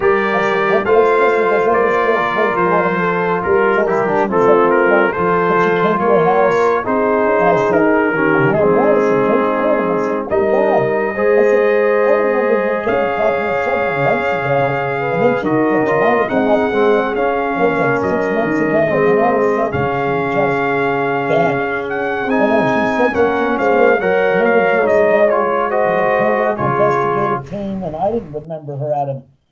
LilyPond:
<<
  \new Staff \with { instrumentName = "trumpet" } { \time 4/4 \tempo 4 = 70 d''4 f''4 d''4 c''4 | ais'8 g'8 a'8 ais'8 c''4 cis''4 | c''4 ais'4 gis'2 | dis''2. f''4~ |
f''2 dis''4 fis''4 | f''4 dis''2 f''4~ | f''4. fis''8 gis''4 fis''8 f''8 | fis''8 f''8 dis''8 cis''8 dis''4 cis''4 | }
  \new Staff \with { instrumentName = "horn" } { \time 4/4 ais'4 c''4. ais'4 a'8 | ais'4 f'4 a'4 ais'4 | gis'4. g'8 dis'2 | ais'4 c''2 cis''4~ |
cis''4. b'8 ais'4 gis'4~ | gis'8 ais'4. gis'2~ | gis'2. ais'8 c''8 | cis''2 c''4 gis'4 | }
  \new Staff \with { instrumentName = "trombone" } { \time 4/4 g'4 f'2.~ | f'8 e'16 d'16 c'4 f'2 | dis'4. cis'8 c'2 | dis'4 gis'2.~ |
gis'2 fis'8 f'8 dis'8 c'8 | cis'2 c'4 cis'4~ | cis'2 dis'4 cis'4 | ais'4 dis'8 f'8 fis'4 f'4 | }
  \new Staff \with { instrumentName = "tuba" } { \time 4/4 g4 a4 ais4 f4 | g4 a4 f4 ais4 | c'8 cis'8 dis'8 dis8 gis2 | g4 gis2 cis'4~ |
cis'4 cis4 dis'8 cis'8 c'8 gis8 | cis'8 ais8 fis8 dis8 gis4 cis4~ | cis4 cis'4 c'4 ais8 gis8 | fis4 gis2 cis4 | }
>>